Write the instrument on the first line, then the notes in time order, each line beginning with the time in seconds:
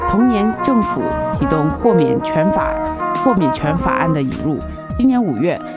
trombone
0.00 F4
0.19 F#4
0.58 F4
0.99 D#4
1.39 C#4
1.81 A#3
2.19 D#4
2.99 F4
3.39 D#4
3.60 C#4
3.79 C4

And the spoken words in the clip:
同年，政府启动豁免权法豁免权法案的引入。今年五月，